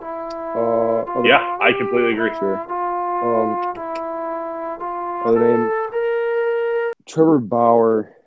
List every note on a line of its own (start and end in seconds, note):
0.00 1.06 E4
1.06 1.59 F4
1.59 2.13 G4
2.16 2.68 E4
2.68 3.75 F4
3.75 4.79 E4
4.79 5.33 F4
5.35 5.88 A4
5.92 6.93 A#4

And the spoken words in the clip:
Uh, other, Yeah, I completely agree. sure. Um, other name, Trevor Bauer